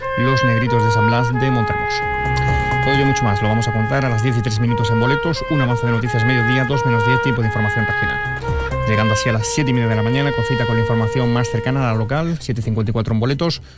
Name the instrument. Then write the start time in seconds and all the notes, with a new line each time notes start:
oboe
0.00 C5
0.66 A#4
1.33 G#4
4.67 A#4
5.34 C5
5.68 A#4
6.04 G#4
6.71 A#4
7.41 G#4
8.41 A#4
8.70 C5
9.39 A#4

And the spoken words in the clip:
Los Negritos de San Blas de Montermoso. Todo ello mucho más lo vamos a contar a las 10 y 3 minutos en boletos, un avance de noticias mediodía, 2 menos 10 tiempo de información regional. Llegando así a las 7 y media de la mañana con cita con la información más cercana a la local, 7.54 en boletos,